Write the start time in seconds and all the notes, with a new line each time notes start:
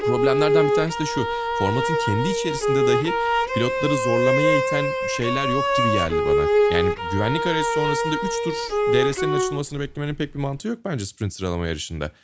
0.00 G#4
0.87 A#4
2.60 G#4
3.06 A#4
3.47 C5
5.22 C#5
6.09 G#4
6.96 A#4
8.69 G#4
9.17 F#4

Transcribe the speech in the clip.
Problemlerden bir tanesi de şu. Formatın kendi içerisinde dahi pilotları zorlamaya iten şeyler yok gibi geldi bana. Yani güvenlik arayışı sonrasında 3 tur DRS'nin açılmasını beklemenin pek bir mantığı yok bence sprint sıralama yarışında.